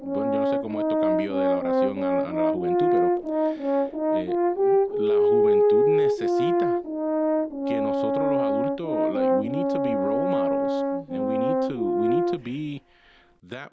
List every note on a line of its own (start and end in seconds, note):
0.00 0.65 C#4
0.66 1.27 D#4
1.27 1.59 C#4
1.59 1.92 C4
1.94 2.26 C#4
2.28 2.56 D#4
2.56 3.21 F4
3.23 3.56 D#4
3.57 3.90 C#4
3.92 4.25 D#4
4.26 4.55 F4
4.55 4.88 G4
4.89 6.17 G#4
6.17 6.83 F4
6.84 7.49 D#4
7.50 8.80 C#4
8.83 9.12 D#4
9.12 9.42 C4
9.42 11.05 C#4
11.08 11.73 C4
11.75 12.40 F4